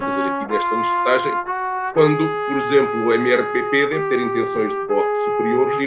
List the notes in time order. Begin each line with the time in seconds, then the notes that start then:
0.00 C#4
0.49 F4
1.45 F#4
1.95 G#4
3.91 G4
4.88 G#4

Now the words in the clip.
fazer aqui nesta listagem, quando, por exemplo, o MRPP deve ter intenções de voto superiores e